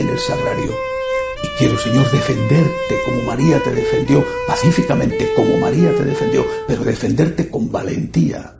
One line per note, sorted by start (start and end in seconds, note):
0.00 0.67 B4
0.69 1.36 C5
1.36 2.34 D5
2.34 3.36 C5
3.39 3.72 B4
3.75 4.05 A4
4.05 5.06 B4
5.09 5.76 A4
5.76 6.06 G#4
6.06 6.74 A4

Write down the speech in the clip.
en el sagrario. Y quiero, Señor, defenderte como María te defendió, pacíficamente como María te defendió, pero defenderte con valentía